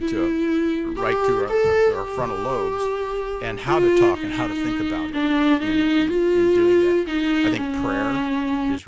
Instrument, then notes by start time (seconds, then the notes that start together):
viola
0.00 E4
0.96 G4
1.49 A4
1.93 G4
3.67 F4
4.14 D#4
5.13 D4
5.60 D#4
6.08 F4
7.06 D#4
7.56 C#4